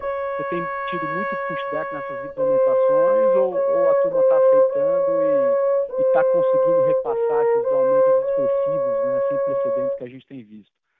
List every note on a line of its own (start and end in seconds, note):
0.00 2.34 C#5
2.36 3.51 C5
3.51 4.10 C#5
4.11 4.70 C5
4.70 5.87 C#5
5.89 7.05 C5
7.05 7.64 A#4
7.64 8.21 C5
8.21 9.98 C#5